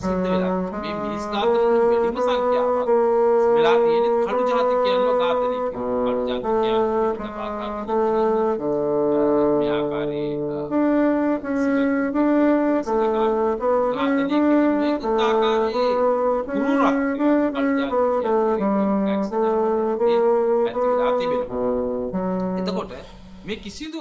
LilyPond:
\new Staff \with { instrumentName = "bassoon" } { \time 4/4 \tempo 4 = 84 fis4 gis4 ais4 b4 | ais2 b2 | b,4 a4 gis4 a4 | d2. d'4 |
cis'4 d'4 a4 b8 cis'8 | d'4 a4 b4 cis'4 | d'8 cis'8 b8 a8 g4 a4 | ais4 b4 b,4 fis4 | }